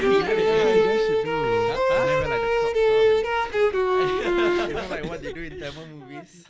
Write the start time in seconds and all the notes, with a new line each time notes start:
0.00 G4
0.26 A4
1.24 A#4
1.74 C5
2.23 A#4
2.74 A4
3.23 A#4
3.52 G#4
3.73 F#4
4.23 F4